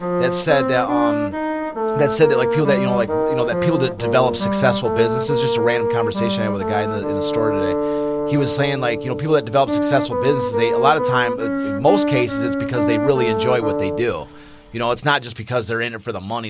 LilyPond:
\new Staff \with { instrumentName = "bassoon" } { \time 4/4 \tempo 4 = 137 f4 c'4 d'4 dis'4 | a4 ais4 g4 dis4 | f4 ais,4 g4 a4 | ais2 g4 a4 |
d1~ | d2 d'4 b4 | ais4 b4 cis'4 d'4 | cis'4 d'4 a4 d4 | }